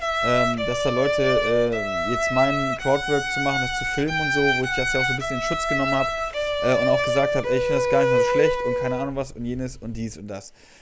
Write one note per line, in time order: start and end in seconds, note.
0.00 0.56 E5
0.57 1.69 D5
1.72 2.79 E5
2.79 4.05 F#5
4.08 4.63 G5
4.63 5.19 F#5
5.20 6.32 E5
6.33 7.43 D5
7.43 9.11 B4